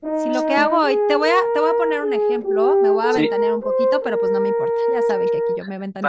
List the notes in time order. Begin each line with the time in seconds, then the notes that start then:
0.02 D#4
0.83 G#4
1.20 A#4
2.00 G#4
2.43 G4
3.01 A4
3.20 A#4
3.62 C5
4.02 A#4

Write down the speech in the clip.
Si lo que hago hoy, te voy a, te voy a poner un ejemplo, me voy a ventanear un poquito, pero pues no me importa. Ya saben que aquí yo me ventaneo.